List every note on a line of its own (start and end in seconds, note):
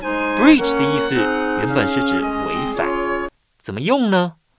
0.00 0.57 G#3
0.00 0.55 D#4
0.00 0.56 C5
0.00 0.56 G#5
0.55 1.11 A#3
0.55 1.10 C#4
0.55 1.11 C#5
0.55 1.66 F#5
1.10 1.67 C4
1.10 1.92 D#4
1.10 3.29 G#4
1.67 2.21 C#4
1.67 2.22 F5
1.93 2.48 C#4
2.21 2.75 G#3
2.21 2.74 D#5
2.49 2.75 C4
2.74 3.29 C#3
2.74 3.29 F4
2.74 3.29 C#5